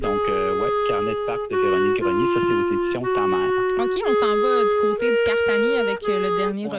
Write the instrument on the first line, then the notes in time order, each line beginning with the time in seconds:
clarinet
0.01 G#4
1.50 F#4
1.99 F4
3.00 F#4
4.00 G#4
4.98 A#4
6.01 G#4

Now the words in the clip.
Donc, euh, ouais, Carnet de parc de Véronique Grenier, ça c'est aux éditions Ta mère. OK, on s'en va du côté du Cartani avec euh, le dernier Ouais.